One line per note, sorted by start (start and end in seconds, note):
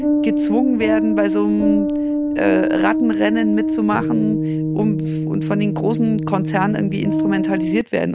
0.00 0.78 D4
0.79 1.57 D#4
1.59 2.36 D4
2.36 3.91 D#4
3.93 7.02 D#3
7.02 7.80 D#4